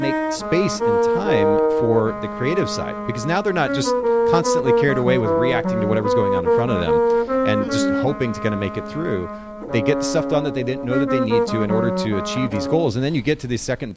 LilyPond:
\new Staff \with { instrumentName = "bassoon" } { \time 4/4 \tempo 4 = 149 dis'4 gis4 ais4 dis4~ | dis4 gis2.~ | gis4 cis'8 b8 ais4 b8 ais8 | gis8 fis8 e4 fis4 b4 |
ais8 gis8 ais4 c'4 cis'4 | gis1 | cis2. cis'8 c'8 | ais8 gis8 fis4 gis4 cis4 | }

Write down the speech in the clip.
make space and time for the creative side because now they're not just constantly carried away with reacting to whatever's going on in front of them and just hoping to kind of make it through. They get the stuff done that they didn't know that they need to in order to achieve these goals. And then you get to the second and